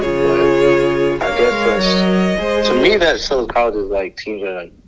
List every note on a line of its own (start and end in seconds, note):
0.00 1.20 C#3
0.00 1.21 F4
0.00 1.18 G#4
0.00 1.18 C#5
1.20 1.49 A#3
1.20 2.37 A#4
1.20 2.37 C#5
1.20 1.79 F5
1.49 1.76 G#3
1.76 2.35 F#3
1.76 2.99 D#5
2.37 2.97 G#3
2.37 2.67 G#4
2.37 2.98 C5
2.68 2.97 F#4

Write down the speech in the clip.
But I guess that's to me that shows colleges like teams are like